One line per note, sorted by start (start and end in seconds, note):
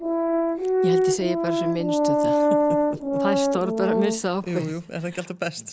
0.00 0.58 E4
0.58 1.18 F#4
1.19 1.78 E4
1.78 2.98 D4
2.99 3.59 C#4
3.60 4.20 A3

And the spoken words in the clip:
Ég held ég segi bara sem minnst um það stór bara missa Jú, ákveð jú, er það ekki alltaf best?